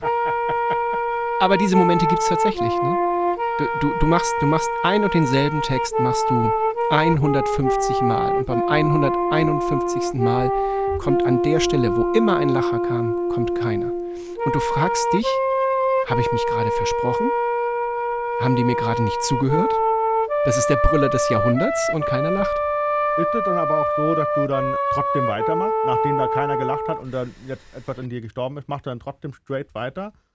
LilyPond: \new Staff \with { instrumentName = "saxophone" } { \time 4/4 \tempo 4 = 71 ais'2 a'4 f'4 | ais'2. a'4 | ais'8 gis'8 g'4 f'2 | g'4 f'2.~ |
f'4 ais'4 c''4 ais'4~ | ais'2. a'4 | d''4. e''8 d''2~ | d''4 cis''4 a'2 | }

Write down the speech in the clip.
aber diese Momente gibt es tatsächlich, ne? Du, du, du, machst, du machst ein und denselben Text, machst du 150 Mal. Und beim 151. Mal kommt an der Stelle, wo immer ein Lacher kam, kommt keiner. Und du fragst dich, habe ich mich gerade versprochen? Haben die mir gerade nicht zugehört? Das ist der Brüller des Jahrhunderts und keiner lacht. Ist es dann aber auch so, dass du dann trotzdem weitermachst, nachdem da keiner gelacht hat und dann jetzt etwas in dir gestorben ist, machst du dann trotzdem straight weiter?